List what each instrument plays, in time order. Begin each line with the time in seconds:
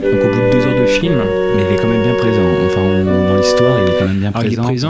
0.00 tuba G3, viola D4, clarinet B4, horn B4
1.02 tuba F#3, viola F#4, horn A#4, clarinet C#5
3.05 tuba B3, horn B4, clarinet D5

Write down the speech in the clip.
Donc au bout de deux heures de film, Mais il est quand même bien présent. Enfin, on- dans l'histoire, il est quand même bien alors, il est présent.